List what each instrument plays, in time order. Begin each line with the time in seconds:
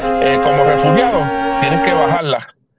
0.00 cello C4, violin G#4, flute F5
1.09 cello A#3 C#4, violin A#4, flute G5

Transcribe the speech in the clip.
eh, como refugiados, tienes que bajarla